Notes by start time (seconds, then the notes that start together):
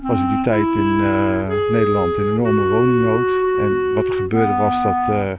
0.00 C4
0.48 E4
1.46 G#4
2.41 F#4
4.29 B3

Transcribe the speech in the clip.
Was in die tijd in uh, Nederland een enorme woningnood. En wat er gebeurde was dat